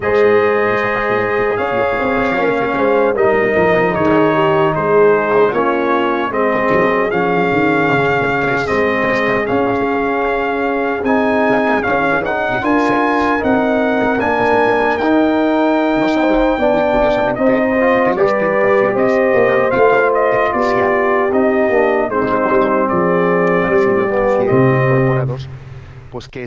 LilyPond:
<<
  \new Staff \with { instrumentName = "trumpet" } { \time 4/4 \tempo 4 = 76 dis''2 f''2 | dis''4 cis''4 c''4 cis''4 | dis''4 f''2 dis''4 | f''2 gis''4 f''8 fis''8 |
gis''4 fis''4 gis''4 g''4~ | g''2 dis''4 d''4 | dis''4 f''8 dis''8 d''4 dis''4 | c''4 d''2 dis''4 | }
  \new Staff \with { instrumentName = "horn" } { \time 4/4 c''2 cis''4. c''8 | ais'4 gis'8 g'8 gis'4 f'4 | gis'1~ | gis'1 |
ais'1~ | ais'8 c''8 d''4 c''4 b'4 | c''2 g'2 | dis'4 gis'4 g'2 | }
  \new Staff \with { instrumentName = "trombone" } { \time 4/4 gis'2. cis'4 | dis'2. cis'4 | c'4 cis'2 c'4 | cis'2 dis'4 cis'8 dis'8 |
f'4 dis'4 d'4 dis'4~ | dis'4 d'4 dis'8 f'8 g'4~ | g'4 f'2 dis'8 d'8 | c'2~ c'8 b8 c'4 | }
  \new Staff \with { instrumentName = "tuba" } { \time 4/4 gis2 cis'8 c'8 ais8 gis8 | g8 f8 dis4 gis4 ais4 | gis8 fis8 f8 dis8 cis4 gis4 | cis'2 c'4 cis'4 |
d'4 c'4 ais4 dis'4~ | dis'4 b4 c'4 g4 | c'8 ais8 a4 b4 c'8 ais8 | gis8 g8 f4 g4 c4 | }
>>